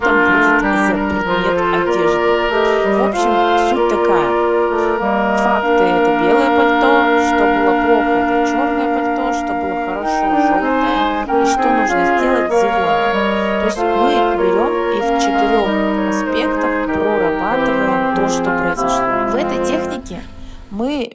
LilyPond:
<<
  \new Staff \with { instrumentName = "flute" } { \time 4/4 \tempo 4 = 96 ais'2 c''4 d''4 | dis''4 f''4 d''2 | dis''4 f''2.~ | f''1 |
g''4 gis''4 g''4 f''8 dis''8 | f''4 dis''4 f''4 cis''4 | f''4 dis''8 cis''8 c''4 ais'4 | c''4 gis'4 g'8 f'4. | }
  \new Staff \with { instrumentName = "oboe" } { \time 4/4 f'4 g'8 ais'4 a'8 ais'4~ | ais'4 c''4 ais'2~ | ais'1~ | ais'1~ |
ais'4 c''4 ais'8 gis'4. | cis''2 c''4 ais'4~ | ais'2~ ais'8 gis'8 g'4~ | g'4. f'8 e'4 c'4 | }
  \new Staff \with { instrumentName = "clarinet" } { \time 4/4 d'2 f'2 | g'4 f'2. | ais4 d'2.~ | d'1 |
dis'2 cis'8 dis'8 f'4 | ais'2 f'2 | cis'4 dis'2. | c'2 ais8 gis4. | }
  \new Staff \with { instrumentName = "bassoon" } { \time 4/4 ais8 a8 g4 f4 ais4 | a8 g8 a4 ais4. a8 | g4 ais2.~ | ais1 |
dis'8 d'8 c'8 gis8 ais8 c'8 cis'8 c'8 | ais8 gis8 g4 a4 ais4~ | ais8 gis8 g4 gis4 dis4 | e4 f4 c4 f,4 | }
>>